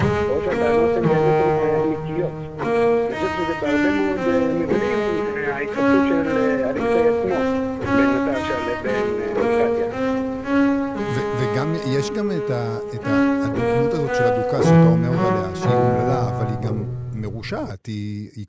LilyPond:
\new Staff \with { instrumentName = "double bass" } { \time 4/4 \tempo 4 = 115 gis4 ais4 dis2~ | dis4 ais4 dis'4 d'4 | c'4 gis2 cis'4 | c'4 ais4 c'4 cis'4 |
dis'4 gis4 ais4 c'4 | cis'4 gis2.~ | gis4 cis'4 ais4 b4 | e4 fis4 b,2 | }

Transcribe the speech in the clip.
או שהטענות הן באמת אמיתיות. אני חושב שזה בהרבה מאוד אה, מבנים אה, ההתחבטות של אלכסיי עצמו, בין נטשה לבין קטיה. ו- וגם, יש גם את, ה- את הדמות הזאת של הדוכס, שאתה אומר עליה שהיא אומללה, אבל היא גם מרושעת, היא, היא